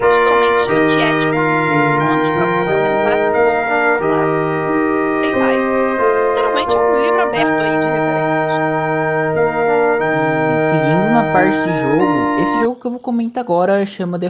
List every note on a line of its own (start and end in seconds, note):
0.00 0.66 A#3
0.00 0.66 F4
0.00 5.32 A#4
0.00 0.68 D5
0.66 1.67 D#3
0.66 1.33 G4
0.66 1.32 D#5
1.32 2.65 F4
1.32 1.98 F5
1.67 1.99 D3
1.99 2.33 D#3
1.99 3.32 G5
2.35 2.67 F3
2.65 3.01 G3
2.65 3.65 D#4
3.01 3.34 G#3
3.33 3.99 A#3
3.33 3.99 F5
3.67 4.00 D4
3.99 4.65 D#3
3.99 5.97 G4
3.99 6.67 D#5
4.65 5.32 D#4
5.32 5.98 C4
5.32 6.65 C5
5.97 6.65 A3
5.97 7.31 F4
6.66 7.33 A#3
6.66 12.65 A#4
6.66 7.34 D5
7.33 9.33 D#3
7.33 9.66 D#4
7.33 9.35 G5
9.34 10.00 A#3
9.34 10.00 F5
9.66 9.98 D4
9.98 11.33 D#3
9.98 11.98 D#4
9.98 11.66 G5
11.34 11.98 D#4
11.66 12.00 G#5
11.98 12.65 D4
11.98 12.65 F4
11.98 12.65 A#5